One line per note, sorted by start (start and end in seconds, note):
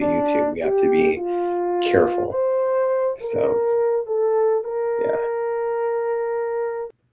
0.00 0.57 D4
0.60 1.16 G4
1.16 2.29 F4
2.29 3.16 C5
3.20 4.06 A#4
4.06 4.64 A4
4.64 6.90 A#4